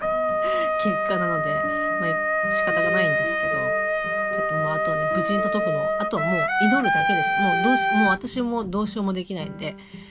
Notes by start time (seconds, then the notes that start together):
0.00 D#5
6.16 E5
6.48 F#5
6.83 G5